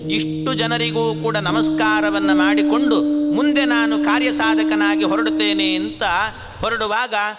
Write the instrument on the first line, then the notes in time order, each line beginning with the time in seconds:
tuba
0.00 D#3
1.47 D#4
2.20 D4
4.39 D#4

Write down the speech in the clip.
ಇಷ್ಟು ಜನರಿಗೂ ಕೂಡ ನಮಸ್ಕಾರವನ್ನು ಮಾಡಿಕೊಂಡು ಮುಂದೆ ನಾನು ಕಾರ್ಯಸಾಧಕನಾಗಿ ಹೊರಡುತ್ತೇನೆ ಅಂತ ಹೊರಡುವಾಗ